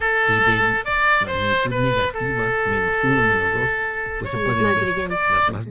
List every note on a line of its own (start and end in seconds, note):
0.00 0.84 A4
0.84 1.26 D5
1.26 1.69 C5
1.70 2.13 B4
2.13 4.24 A4
4.24 5.09 C#5
5.09 5.52 D5